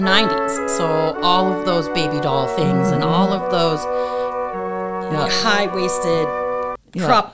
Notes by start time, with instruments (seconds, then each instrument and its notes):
0.00 bassoon C#4, trombone A4, horn C#5, flute E5
0.55 trombone G#4, horn B4
1.12 bassoon D4, trombone F#4, horn A4, flute F#5
1.73 horn B4
2.24 bassoon A#3, horn C#5, flute E5
3.37 bassoon B3, horn B4, flute D5
4.50 bassoon F#3, horn A#4, flute C#5
5.64 bassoon B3, horn B4, flute D5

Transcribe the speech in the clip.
the '90s, so all of those baby doll things and all of those yeah. high waisted, crop